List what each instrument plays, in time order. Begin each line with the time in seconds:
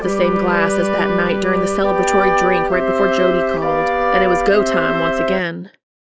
0.00 bassoon G3, clarinet G4, oboe B4, flute D5
1.80 bassoon B3, oboe D5, flute G5
2.69 bassoon C4, oboe C5, flute E5
3.60 bassoon B3, oboe D5, flute F5
4.49 bassoon C4, oboe C5, flute E5